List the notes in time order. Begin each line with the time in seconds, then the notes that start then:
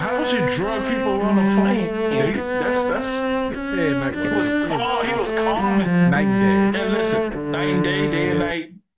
0.00 B3
0.61 C4
1.20 G3
1.75 A3
2.36 B3
2.93 C4
3.54 C#4
4.14 D4
4.69 A#3
5.25 A3
5.58 G3
5.83 F3
6.15 G3
6.73 A3
7.33 D3